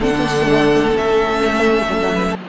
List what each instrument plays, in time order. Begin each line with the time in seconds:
0.00 cello D3, viola D4, violin A4 F#5
0.93 cello A3, viola C#4, violin E5
2.14 violin B4
2.30 violin A4